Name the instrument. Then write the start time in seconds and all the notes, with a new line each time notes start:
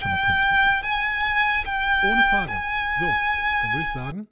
violin
0.00 G5
0.82 G#5
1.64 G5
2.47 G#5